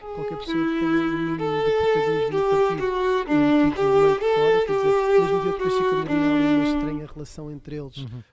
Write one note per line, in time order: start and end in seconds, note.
0.00 0.46 G#4
0.46 1.38 E4
1.38 2.31 A4
2.31 2.78 G4
2.79 3.26 F#4
3.26 3.73 D4
3.76 4.21 G4
4.21 4.67 A4
4.67 5.59 G4
5.59 6.06 F#4
6.07 7.01 D4